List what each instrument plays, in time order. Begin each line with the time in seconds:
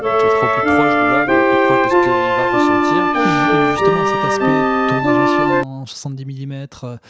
0.00 tuba A3, clarinet A4, saxophone C#5, trumpet E5
0.62 tuba D4, saxophone D5, trumpet F5
1.26 tuba E4, clarinet G4, saxophone C5, trumpet G5
1.88 clarinet F4, tuba F4, trumpet A5
2.51 tuba D4, saxophone D5
3.14 tuba A#3, clarinet D4, trumpet G5
3.46 tuba A3
3.76 tuba G3, clarinet G4, trumpet A#5
4.39 tuba C4, saxophone D#5, trumpet A5
5.02 tuba D4, clarinet F4, saxophone D5
5.48 saxophone C5